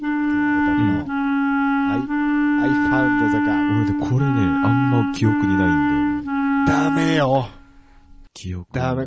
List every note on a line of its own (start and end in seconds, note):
0.00 1.03 D4
1.04 2.06 C#4
2.06 4.13 D4
4.14 5.18 C#4
5.20 6.23 D4
6.23 7.26 C#4